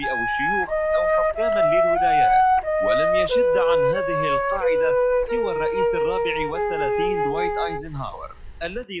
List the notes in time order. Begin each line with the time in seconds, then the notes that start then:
0.00 G#5
0.67 D#5
1.34 E5
1.95 F#5
2.62 D#5
3.29 B4
3.93 C#5
4.60 B4
5.27 A#4
6.53 G#4